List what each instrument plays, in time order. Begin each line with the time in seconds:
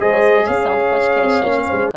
0.00 tuba G#3, trombone G#4, horn C5, trumpet D#5
0.44 tuba C#4, horn C#5, trumpet F5
1.21 tuba C4
1.43 tuba A#3, trombone C#4
1.67 tuba G#3, horn C5